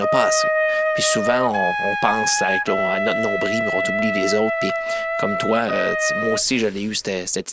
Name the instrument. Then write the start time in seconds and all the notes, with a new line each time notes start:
trumpet
0.00 D#5
1.52 G#5
2.66 E5
5.67 D#5